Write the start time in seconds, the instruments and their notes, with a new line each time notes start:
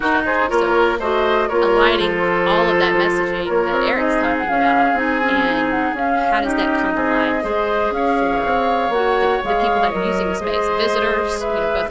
0.00 clarinet D#4, bassoon D#4, oboe F#4, flute A#4
0.25 oboe G#4, flute C5
0.48 bassoon A#3, clarinet F4, oboe A#4, flute C#5
0.99 bassoon A3, clarinet F#4, oboe C5, flute D#5
1.49 bassoon A#3, clarinet F4, oboe A#4, flute C#5
1.98 bassoon F3, oboe A4, flute C5
3.44 bassoon A#3, oboe A#4, flute C#5
3.70 bassoon C4
3.95 clarinet D#4, oboe G#4, flute D#5
4.23 flute F5
4.37 flute F#5
4.48 clarinet C#4, bassoon C#4, flute F5
4.93 bassoon C4, clarinet D#4, flute G#5
5.22 clarinet C#4
5.45 clarinet D#4
5.70 flute F#5
5.93 bassoon C#4, clarinet C#4, flute F5
6.43 clarinet D#4, oboe G4, flute D#5
6.95 bassoon C4, oboe G#4
7.42 bassoon G#3, clarinet G#4, oboe C5
7.90 bassoon C#4, oboe C#5, flute F5
8.45 bassoon C4
8.89 bassoon A#3, clarinet F#4, flute F#5
9.43 bassoon G#3, clarinet G#4, flute F5
9.89 bassoon F#3, clarinet A#4, flute D#5
10.40 bassoon G#3, clarinet G#4, oboe C5
11.39 oboe B4, flute E5